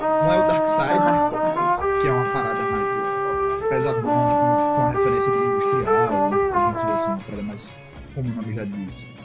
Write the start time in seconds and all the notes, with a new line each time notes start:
0.00 D#4
0.87 D4
1.33 D#4
1.55 F4
1.80 G4
3.60 A4
4.05 D4
4.94 G4
5.85 A4
6.09 D4
6.31 G4
6.52 F4
6.74 E4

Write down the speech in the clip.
Um é o Dark Side, É o Dark Side. que é uma parada mais ó, pesadona, com, com a referência de industrial, vamos dizer assim, uma parada mais, como o nome já diz,